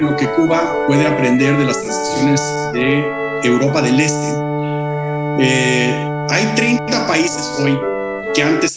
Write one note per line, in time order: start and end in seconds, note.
0.00 0.22 D4
0.00 0.23 F#4
0.00 0.45 A4
0.00 0.92 F#5
0.22 0.44 C#4
0.22 0.45 E4
0.44 0.67 B3
0.44 1.37 D4
0.44 1.37 B4
0.70 0.92 A3
0.92 1.37 G3
0.92 1.84 E5
1.37 1.60 A3
1.37 1.83 C#4
1.37 7.32 A4
1.62 1.83 G3
1.83 2.06 F#3
1.83 2.74 D4
1.83 2.73 F#5
2.09 2.26 E3
2.26 2.71 D3
2.73 3.69 A3
2.73 3.65 C#4
2.73 3.64 E5
3.67 6.86 D3
3.67 8.25 D4
3.67 7.79 F#5
6.86 7.09 D4
7.10 7.33 C#4
7.32 7.55 B3
7.32 8.23 B4
7.55 7.77 A3
7.80 8.23 G3
7.80 8.69 E5
8.23 8.68 A3
8.23 8.69 C#4
8.23 8.45 A4
8.45 8.68 G4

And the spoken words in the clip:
lo que Cuba puede aprender de las transiciones de Europa del Este, eh, hay 30 países hoy que antes